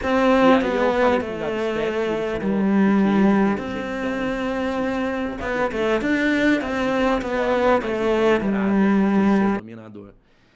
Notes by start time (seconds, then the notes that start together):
0.03 C4
0.61 B3
1.21 A3
2.41 G3
3.57 C4
5.41 B3
5.71 A3
6.01 D4
6.61 C4
7.21 B3
7.82 A3
8.41 G3